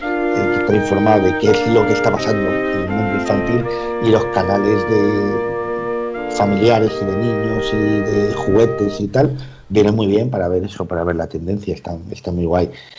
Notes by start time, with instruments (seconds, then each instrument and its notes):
0.00 bassoon D4, viola F4, horn A#4, trumpet F5
0.69 bassoon D#4, viola D#4, trumpet G5
1.44 bassoon A#3, viola D4, trumpet F5
1.82 horn G#4
2.15 bassoon C4, viola D#4, horn G4, trumpet D#5
2.86 bassoon A3, viola C4, horn F4, trumpet F5
3.25 trumpet D#5
3.60 viola A#3, bassoon A#3, trumpet D5
6.13 bassoon D3, trumpet F5
6.85 bassoon D#3, horn G4, trumpet D#5